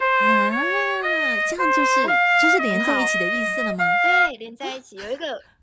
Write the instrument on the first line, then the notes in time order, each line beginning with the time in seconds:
trumpet
0.00 C5
0.50 C#5
1.02 D#5
1.58 C5
2.07 F5
2.58 D#5
3.78 F5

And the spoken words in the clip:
啊，这样就是、欸、就是连在一起的意思了吗？对，连在一起有一个